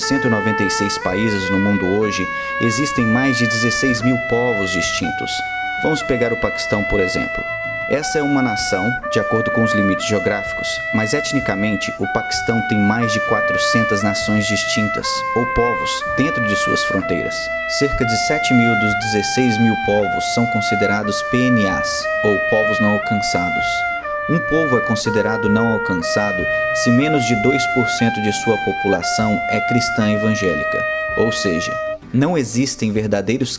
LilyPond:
\new Staff \with { instrumentName = "trumpet" } { \time 4/4 \tempo 4 = 60 a'4 b'4 cis''4 d''4 | e''4 fis''4 e''2 | fis''4 d''4 e''2 | fis''4 d''4 e''4 c''4 |
d''4 e''4 f''4 g''4 | f''4 d''4 dis''4 f''4 | d''4 ais'4 dis''4 f''4 | g''4 f''4 dis''2 | }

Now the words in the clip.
196 países no mundo hoje, existem mais de 16 mil povos distintos. Vamos pegar o Paquistão, por exemplo. Essa é uma nação, de acordo com os limites geográficos, mas etnicamente o Paquistão tem mais de 400 nações distintas, ou povos, dentro de suas fronteiras. Cerca de 7 mil dos 16 mil povos são considerados PNAs, ou povos não alcançados. Um povo é considerado não alcançado se menos de 2% de sua população é cristã evangélica, ou seja, não existem verdadeiros